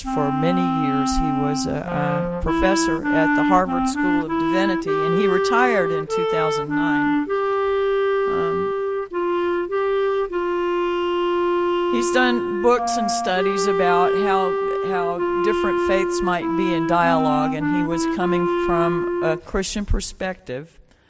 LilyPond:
\new Staff \with { instrumentName = "clarinet" } { \time 4/4 \tempo 4 = 99 c'2. f4 | e'4 d'4 c'8 d'8 e'4 | g'2 a'4 d'4 | g'2. f'4 |
g'4 f'2.~ | f'4 ais4 g'2~ | g'4 f'2 e'4 | c'4 d'8 e'8 f'2 | }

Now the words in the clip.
For many years, he was a, a, professor at the Harvard School of Divinity, and he retired in 2009. Um, he's done books and studies about how how different faiths might be in dialogue, and he was coming from a Christian perspective